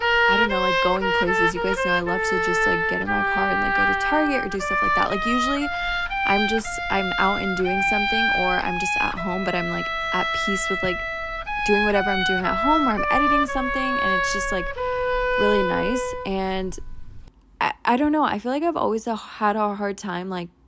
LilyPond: \new Staff \with { instrumentName = "oboe" } { \time 4/4 \tempo 4 = 118 ais'4 c''4 ais'8 a'8 ais'8 c''8 | a'2 g'2~ | g'4 d''4 dis''4 f''4 | g''4 f''2 g''4~ |
g''4 gis''4 e''2~ | e''2~ e''8 gis''4 fis''8~ | fis''8 e''4 d''4 cis''4.~ | cis''4 b'2. | }